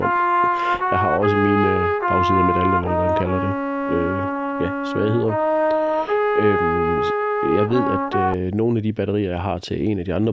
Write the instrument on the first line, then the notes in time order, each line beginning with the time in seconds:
trombone
0.01 F4
0.79 F#4
1.22 G#4
2.01 F4
2.86 D#4
3.25 C#4
5.28 D#4
6.07 G#4
7.71 C#4
8.12 F#4